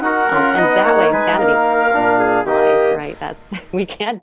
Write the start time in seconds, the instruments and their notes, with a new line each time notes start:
0.00 bassoon D#4, trombone F#4, trumpet A#4, clarinet F#5
0.31 bassoon C#4, trombone F4
0.55 bassoon B3, trombone D#4, trumpet D#5
0.83 bassoon A#3, trumpet C#5
1.11 bassoon G#3, trumpet B4, clarinet G#5
1.36 bassoon A#3, trumpet A#4, clarinet F5
1.92 bassoon A#2, trombone D4
2.19 trumpet G#4
2.44 bassoon D#3, trombone A#3, trumpet G4, clarinet D#5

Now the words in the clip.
Um, and that way, insanity lies, right? That's we can't